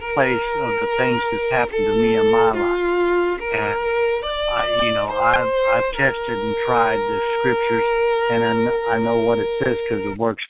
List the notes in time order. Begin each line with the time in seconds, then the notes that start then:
0.00 A#4
1.71 A4
2.54 F4
3.39 A#4
4.22 D5
5.09 C5
5.93 A#4